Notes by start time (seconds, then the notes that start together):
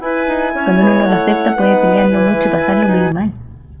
0.00 E4 B4 G#5
0.27 D#4
0.53 C#4 C#5
0.79 B3
1.03 A3 F#5
1.55 B3 D#4 B4
2.07 E3 E4 G#5
2.60 E4
2.86 D#4 F#4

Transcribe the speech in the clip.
Cuando uno no lo acepta puede pelearlo mucho y pasarlo muy mal.